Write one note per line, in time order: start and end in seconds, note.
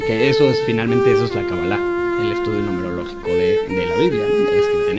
0.00 0.85 A4
0.86 1.29 G4
1.30 3.23 F4
3.23 3.67 A4
3.69 4.10 A#4
4.10 4.96 G#4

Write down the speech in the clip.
Que eso es finalmente, eso es la Kabbalah el estudio numerológico de, la Biblia, ¿no? escrita en